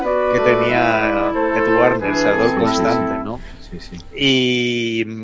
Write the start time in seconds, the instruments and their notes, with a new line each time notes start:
0.00 bassoon B3, clarinet F#4, oboe B4, flute D5
0.36 bassoon A3
0.67 bassoon G#3, clarinet E4, flute E5
1.01 flute D5
1.33 bassoon A3, oboe A4, flute C5
1.99 bassoon E3, clarinet D4, oboe G#4, flute B4
2.30 clarinet C4, flute A4
2.59 bassoon A2, oboe E4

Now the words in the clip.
que tenía Ed Warner, ese ardor Sí, constante, sí. ¿no? Sí, sí. Y